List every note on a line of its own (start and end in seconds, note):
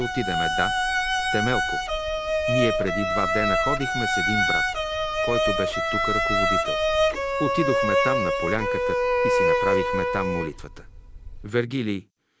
0.00 1.87 F#5
1.87 2.83 D#5
2.86 3.79 E5
3.79 4.74 F#5
4.74 5.69 D#5
5.72 6.64 E5
6.64 7.12 D#5
7.14 8.57 C#5
8.58 10.49 B4